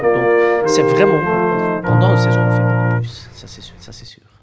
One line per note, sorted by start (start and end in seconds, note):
0.00 1.21 A#3
0.00 0.61 A#3
0.00 0.61 F4
0.00 0.62 D5
0.61 1.19 D#3
0.61 1.20 G4
0.61 1.83 C5
1.19 1.80 F3
1.19 1.82 A3
1.19 1.51 F4
1.53 1.83 D#4
1.82 3.08 A#2
1.82 3.03 F3
1.82 3.05 D4
1.82 3.04 A#4